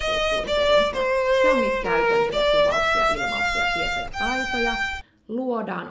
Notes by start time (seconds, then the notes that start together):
0.00 D#5
0.47 D5
0.93 C5
1.83 A#4
2.32 D5
2.71 E5
3.16 F5
4.13 G5